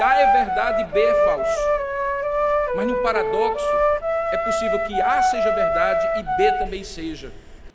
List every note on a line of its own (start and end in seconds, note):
0.00 0.44 G5
0.45 0.63 F#5
0.63 0.85 E5
0.92 1.36 D5
1.36 1.56 E5
1.56 1.78 D5
1.78 2.22 C#5
2.22 2.67 D5
2.67 3.11 B4
3.12 3.54 A4
3.54 3.99 D5
4.01 4.90 E5
4.90 5.33 F#5
5.33 6.22 E5
6.24 6.68 F#5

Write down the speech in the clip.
A é verdade, B é falso. Mas no paradoxo, é possível que A seja verdade e B também seja.